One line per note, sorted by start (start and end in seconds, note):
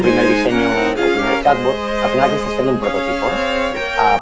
0.00 0.48 G#3
0.00 0.50 D#4
0.00 0.46 C5
0.00 0.48 G#5
0.48 0.71 A#3
0.48 0.73 C#4
0.48 0.95 A#4
0.48 0.95 F#5
0.74 0.97 C4
0.74 0.97 D#4
0.95 1.44 C#4
0.95 1.17 F4
0.95 1.18 G#4
0.95 1.42 F5
1.17 1.40 G4
1.17 1.42 A#4
1.42 2.83 G#3
1.42 3.73 G#4
1.42 2.81 C5
1.42 2.81 D#5
2.81 3.27 C#4
2.81 4.19 C#5
2.81 3.75 F5
3.27 3.73 C4
3.73 4.19 A#3
3.73 4.19 A#4
3.73 4.19 G5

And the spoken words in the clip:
primer diseño o primer chatbot, al final aquí estáis creando un prototipo. ¿eh? Uh,